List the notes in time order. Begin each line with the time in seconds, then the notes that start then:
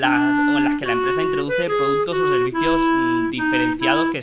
0.02 D4
0.81 F#4
1.47 B4
1.66 G#4
2.08 F#4
2.51 E4
3.34 D#4
3.77 E4